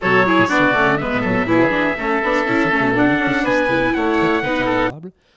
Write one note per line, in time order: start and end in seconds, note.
0.01 0.49 F#3
0.01 0.26 F#4
0.01 0.25 A4
0.01 0.49 C#5
0.26 0.48 E4
0.26 0.48 G#4
0.48 0.73 B3
0.48 0.73 D4
0.48 0.97 F#4
0.48 0.97 D5
0.73 0.97 A3
0.73 0.99 C#4
0.97 1.24 G#3
0.97 1.46 B3
0.97 1.21 B4
0.97 2.94 E5
1.21 1.45 F#3
1.21 1.45 A4
1.45 1.94 E3
1.45 1.69 E4
1.45 1.97 G#4
1.69 1.93 D4
1.97 2.22 A3
1.97 2.23 C#4
1.97 3.43 A4
2.22 2.45 B3
2.22 2.47 D4
2.45 2.69 C#4
2.45 2.70 E4
2.70 2.95 A3
2.70 2.94 C#4
2.94 3.68 D4
2.94 3.19 D4
2.94 3.45 F#5
3.19 3.43 C#4
3.43 3.92 B3
3.43 3.92 B4
3.43 3.93 G#5
3.69 4.42 E4
3.93 4.42 A3
3.93 4.43 C#5
3.93 4.90 F#5
4.42 4.90 B3
4.42 4.90 D#4
4.42 4.65 B4
4.65 4.89 A4